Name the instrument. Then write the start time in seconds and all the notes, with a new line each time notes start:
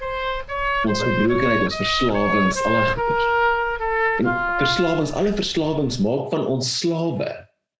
oboe
0.00 C5
0.48 C#5
0.87 C5
1.28 C#5
1.70 D#5
2.13 C#5
2.55 C5
2.96 A#4
3.79 A4
4.24 F4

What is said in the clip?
Ons gebrokenheid, ons verslawings, al daai goeters. En verslawings, alle verslawings maak van ons slawe.